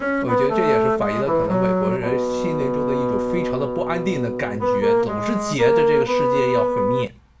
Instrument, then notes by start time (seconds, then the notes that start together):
bassoon
0.00 C#4
0.27 B3
0.49 A3
0.99 G#3
1.26 E3
1.48 F#3
2.00 B2
4.59 B3
4.81 A#3
5.06 G#3
5.57 A#3
6.05 B3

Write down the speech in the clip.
我觉得这也是反映了可能美国人心灵中的一种非常的不安定的感觉，总是觉得这个世界要毁灭。